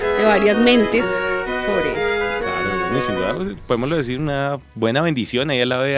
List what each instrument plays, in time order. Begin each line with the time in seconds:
0.00 tuba G#3, cello B3, trumpet G#4, violin E5
0.23 tuba A#3, cello C#4
0.48 tuba B3, cello D#4, trumpet F#4, violin D#5
0.70 cello E4, trumpet G#4
0.97 tuba F#3, cello F#4, trumpet A#4, violin C#5
1.45 tuba B3, trumpet B4, violin D#5
1.70 tuba A#3
1.93 tuba G#3, cello G#4, trumpet A#4, violin F5
2.19 trumpet B4
2.38 tuba A#3, cello F#4, trumpet C#5, violin F#5
2.64 tuba F#3
2.89 tuba B3, violin D#5
3.15 trumpet B4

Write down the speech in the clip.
de varias mentes sobre eso. Claro, bueno, y sin duda pues, podemos decir una buena bendición ahí al lado de